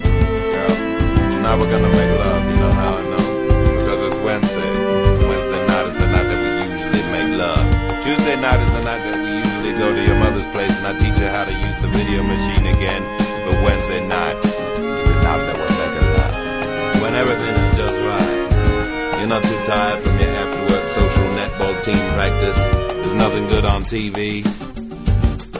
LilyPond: <<
  \new Staff \with { instrumentName = "violin" } { \time 4/4 \tempo 4 = 81 e''2 d''2 | c''2 d''4 dis''4 | f''4 g''4 f''2 | g''4 gis''4 g''2 |
ais''4 gis''2 dis''4 | f''4 fis''4 gis''8 fis''8 f''4 | dis''4 fis''4 gis''4 f''4~ | f''4 fis''4 f''8. dis''4~ dis''16 | }
  \new Staff \with { instrumentName = "violin" } { \time 4/4 a'4 e'4 a'4 g'4~ | g'2 b'4 c''4 | ais'1~ | ais'1~ |
ais'4 c''2. | cis''2 dis''4 ais'4~ | ais'4 gis'8 ais'8 c''4 cis''4~ | cis''4. dis''8 d''4 ais'4 | }
  \new Staff \with { instrumentName = "viola" } { \time 4/4 c'2. b4 | e'2 g'2 | f'4 dis'4 d'2 | dis'4 f'4 dis'2~ |
dis'2. gis'4~ | gis'4 ais'4 gis'2 | fis'8 f'8 dis'4 gis'2~ | gis'4 ais'4 gis'8 fis'4. | }
  \new Staff \with { instrumentName = "cello" } { \time 4/4 a4. g8 f4 g4 | c2 g4 c'4 | d'4 dis'4 ais2 | dis'4 d'4 dis'2 |
g4 gis2. | cis'4 c'8 ais8 c'4 d'4 | dis'8 cis'8 c'8 ais8 gis4 cis'4 | b4 ais8 gis8 ais4 dis4 | }
>>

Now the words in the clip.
girl. Tonight we're gonna make love. You know how I know? Because it's Wednesday, and Wednesday night is the night that we usually make love. Tuesday night is the night that we usually go to your mother's place and I teach her how to use the video machine again. But Wednesday night is the knob that we're a love. When everything is just right. You're not too tired from your after work social netball team practice. There's nothing good on TV.